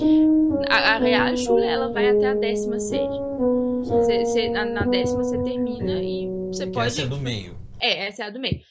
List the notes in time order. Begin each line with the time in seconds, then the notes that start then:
0.00 D#4
0.49 C#4
0.99 B3
1.46 A#3
1.94 G#3
2.91 C#4
3.38 B3
3.88 A#3
4.83 B3
5.81 F#3